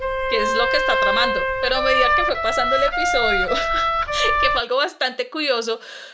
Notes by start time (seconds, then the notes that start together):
0.00 C5
1.73 D5
2.33 E5
2.91 F5
3.47 E5
4.06 D5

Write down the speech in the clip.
que es lo que está tramando. Pero a medida que fue pasando el episodio, que fue algo bastante curioso,